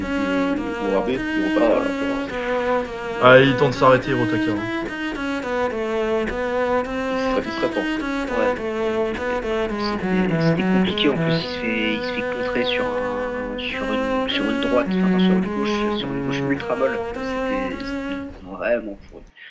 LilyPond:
\new Staff \with { instrumentName = "cello" } { \time 4/4 \tempo 4 = 105 cis'4 ais4 dis'4 cis'4 | b4 ais4 b8 cis'8 dis'4 | e'8 dis'8 cis'8 b8 a4 b4 | c'4 e'8 dis'8 cis'8 b8 a4 |
b8 a8 gis8 fis8 e8 fis8 gis8 e8 | b1 | c'4 cis'4 fis4 gis4 | cis4 ais4 c'4 cis'4 | }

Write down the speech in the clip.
Urabe, Hirotaka oh, en l'occurrence. Ah, il tente de s'arrêter, Hirotaka. Hein. Il, serait, il serait temps. Ouais, non, c'était compliqué. En plus, il se fait, il se fait contrer sur un, sur une, sur une droite, enfin sur une gauche, sur une gauche ultra molle. C'était vraiment pour.